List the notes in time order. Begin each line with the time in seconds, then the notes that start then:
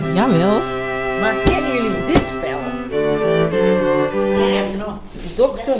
0.00 C3 C4 G4 E5
2.60 B3
2.88 D3 A3 F#4 D5
3.21 E3 G4
3.50 F#3 D4 A4 C5
3.80 D3 F#4
4.10 G3 G4 B4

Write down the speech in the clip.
jawel, Maar kennen jullie dit spel? Ja. Ik heb nog Dr.